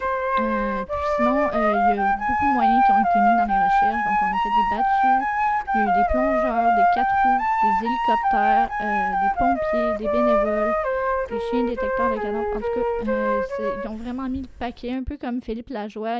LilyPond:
\new Staff \with { instrumentName = "flute" } { \time 4/4 \tempo 4 = 138 c''2 d''4. dis''8 | f''8 g''8 gis''4 g''4 f''4 | g''4 gis''4 ais''4 g''4 | gis''4 g''8 f''8 dis''4 f''4 |
g''4 a''4 ais''4 g''4 | gis''4 g''8 f''8 dis''4 d''4 | dis''4 c''4 ais'4 c''4 | gis'4 ais'4 c''4 cis''4 | }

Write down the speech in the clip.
Euh, puis sinon, euh, il y a beaucoup de moyens qui ont été mis dans les recherches. Donc, on a fait des battues, il y a eu des plongeurs, des quatre roues, des hélicoptères, euh, des pompiers, des bénévoles, des chiens détecteurs de cadavres. En tout cas, ils ont vraiment mis le paquet, un peu comme Philippe Lajoie.